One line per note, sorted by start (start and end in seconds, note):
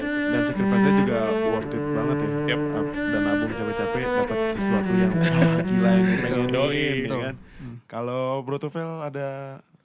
0.00 0.54 D4
0.55 1.07 G3
1.07 1.61 A3
1.63 2.93 D3
2.93 3.47 D4
3.51 4.01 A#3
4.01 4.28 B3
4.28 4.54 A3
4.58 4.84 G3
4.84 5.11 F#3
5.12 5.63 E3
5.63 6.17 F#3
6.18 6.71 B2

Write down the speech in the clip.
itu Dan sacrifice-nya juga worth it banget ya. Yep. Uh, Dan nabung capek-capek dapat sesuatu yang wah gila yang gue pengen Yoi. ya kan. Kalau Bro Tufel ada